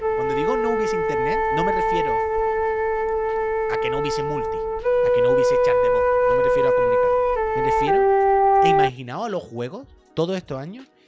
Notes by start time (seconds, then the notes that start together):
0.00 A4
4.83 B4
7.35 A4
7.87 G4